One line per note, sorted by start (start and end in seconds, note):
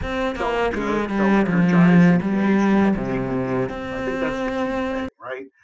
0.02 0.35 C4
0.35 0.72 A#3
0.74 1.09 G#3
1.09 1.46 G3
1.46 2.20 F3
2.21 2.94 G3
2.96 3.69 C3
3.69 5.09 C4